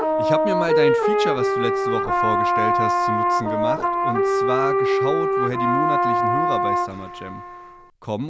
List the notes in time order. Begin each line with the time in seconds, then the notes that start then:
0.00 D#4
0.68 A#4
1.02 G#4
1.37 G4
2.07 F4
3.44 D#4
3.81 F4
4.14 G4
5.52 F4